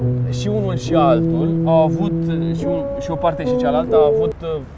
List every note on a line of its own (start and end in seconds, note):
0.00 0.86 B2
0.86 2.58 E3
2.61 3.44 C#4
3.44 3.86 B3
3.89 4.32 A3